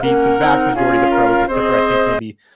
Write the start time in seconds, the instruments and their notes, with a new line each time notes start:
0.00 bassoon A#3, clarinet C#4, oboe A#4, flute F#5
0.38 bassoon C4, clarinet D#4
0.73 bassoon C#4, clarinet F4, oboe G#4, flute F5
1.10 oboe A#4
1.47 bassoon C4, clarinet G#4, oboe C5, flute D#5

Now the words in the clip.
beat the vast majority of the pros, except for I think maybe